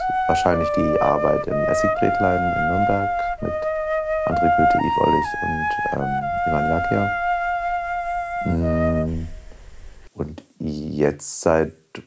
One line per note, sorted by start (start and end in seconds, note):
0.00 0.48 F#5
0.49 1.45 D5
1.48 1.94 D#5
1.94 3.37 F5
3.38 4.31 D#5
4.31 4.78 F5
4.78 5.24 A#5
5.24 5.95 G#5
5.99 6.21 F#5
6.21 8.59 F5
8.60 9.07 D#5